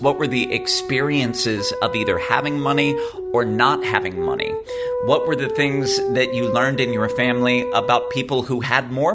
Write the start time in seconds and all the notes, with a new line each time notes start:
0.00 F#4
1.55 B4
2.61 A#4
3.14 F#4
4.14 G4
4.37 A4
4.66 B4
5.43 A4
5.69 G4
6.21 C5
6.73 B4